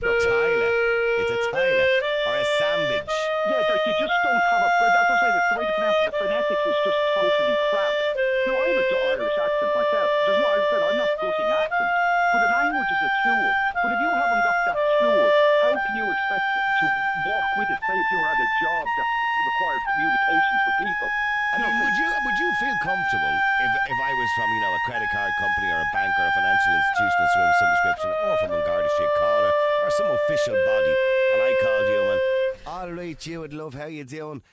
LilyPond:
\new Staff \with { instrumentName = "clarinet" } { \time 4/4 \tempo 4 = 59 ais'4. c''8 d''4 dis''4 | f''4. dis''8 d''2 | c''4 d''2 dis''8 f''8~ | f''8 g''4 f''4 d''4 g''8~ |
g''4. a''4 ais''4 g''8~ | g''8 gis''2 g''4 ais''8~ | ais''8 gis''4 g''4 f''4 dis''8 | d''2 c''2 | }